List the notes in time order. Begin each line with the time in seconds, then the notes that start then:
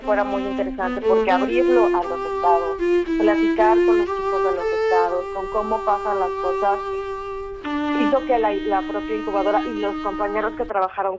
0.02 C4
0.81 B3
1.02 A3
1.27 C4
1.49 F4
2.03 G4
2.79 F4
3.06 E4
3.57 F4
4.06 G4
4.60 A4
5.07 G4
7.64 D4
8.14 D#4